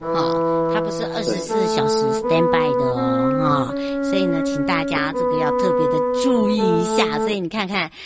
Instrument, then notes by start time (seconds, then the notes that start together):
bassoon
0.00 E3
1.48 A3
2.21 B3
2.93 C4
3.66 C#4
5.11 B3
6.56 A3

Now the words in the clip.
哈，它不是二十四小时 stand by 的哦，哈，所以呢，请大家这个要特别的注意一下。所以你看看，